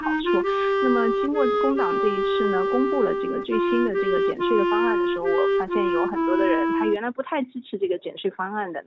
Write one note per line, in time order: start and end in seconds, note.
0.01 0.22 D#4
0.23 0.43 F4
0.43 1.30 G4
1.30 1.73 G#4
1.73 3.47 G4
3.48 3.90 F4
3.90 4.34 G4
4.36 5.21 F4
5.21 5.64 G4
5.67 6.11 F4
6.11 6.96 E4